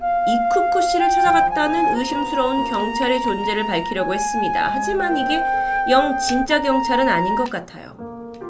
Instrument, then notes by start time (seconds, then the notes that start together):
flute
0.00 F5
0.99 G5
1.50 G#5
1.95 A#5
3.96 G#5
4.97 G5
6.48 A#5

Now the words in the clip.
이쿠코 씨를 찾아갔다는 의심스러운 경찰의 존재를 밝히려고 했습니다. 하지만 이게 영 진짜 경찰은 아닌 것 같아요.